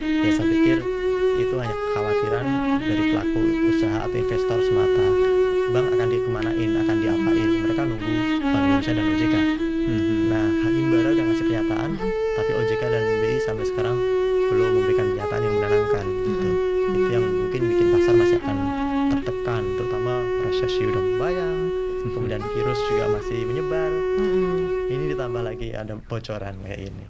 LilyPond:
\new Staff \with { instrumentName = "viola" } { \time 4/4 \tempo 4 = 75 dis'8 e'8 fis'4 gis'4 cis'8 dis'8 | e'4 fis'2. | e'2 dis'8 cis'8 dis'4 | e'2. a'4~ |
a'4 fis'2 gis'4 | fis'2 f'4 cis'4 | fis'1 | gis'4 fis'2. | }